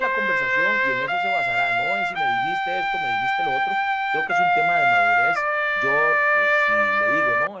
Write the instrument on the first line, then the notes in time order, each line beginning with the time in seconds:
trumpet
0.00 C5
1.07 F5
2.15 G5
4.29 F5
5.35 D5